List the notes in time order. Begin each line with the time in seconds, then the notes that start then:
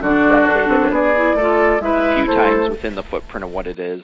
0.00 D3 D4 F#4 D5
0.47 D4 A4
0.68 C4
0.90 B3 G#4 D5
1.15 E4
1.34 A3 F4 A4
1.80 G#3 E4 B4 E5
2.26 A3 A4 C5